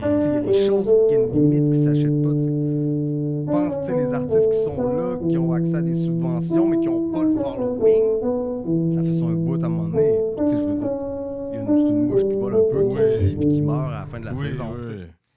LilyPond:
\new Staff \with { instrumentName = "tuba" } { \time 4/4 \tempo 4 = 139 d'4 g4 a4 d4~ | d1 | d'8 cis'8 b4 a4 b4 | e2. e'4~ |
e'8 dis'8 cis'8 b8 a4 b4 | e2. a4 | d'4 cis'2 d'4 | g4 a8 g8 a8 g,8 d4 | }